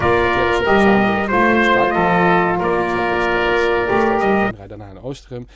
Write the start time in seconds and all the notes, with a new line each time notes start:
0.00 A#3 F4 A#4 D5
0.63 G3 G4 D#5
1.27 A3 F4 C5
1.90 F3 A4 D#5
2.58 A#3 A#4 D5
3.86 A3 G4
4.19 G3 D#5